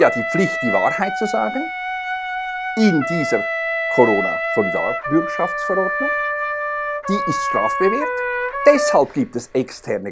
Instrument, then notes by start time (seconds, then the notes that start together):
trumpet
0.00 E5
1.02 F#5
3.00 E5
5.02 D5
7.04 C#5
8.00 B4
8.51 C#5
8.75 D5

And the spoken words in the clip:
ja die Pflicht, die Wahrheit zu sagen, in dieser Corona-Solidarbürgschaftsverordnung. Die ist strafbewehrt. Deshalb gibt es externe